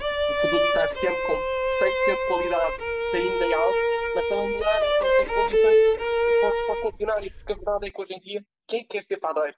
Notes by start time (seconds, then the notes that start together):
0.00 D5
0.95 C5
2.79 A#4
4.60 D#5
4.82 D5
5.02 C5
5.28 A#4
5.51 A4
5.98 A#4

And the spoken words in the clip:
o produto estar sempre com 100% de qualidade day in, day out, mas também melhorar eh, as condições eh, para os, para os, funcionários, porque a verdade é que hoje em dia, quem quer ser padeiro?